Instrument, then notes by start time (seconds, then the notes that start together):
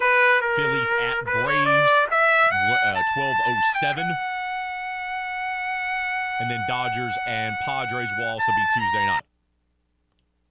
trumpet
0.00 B4
0.41 A#4
1.26 B4
1.46 C#5
1.65 D5
2.10 E5
2.51 F#5
2.95 A5
3.74 G5
3.97 F#5
8.38 A5
8.80 A#5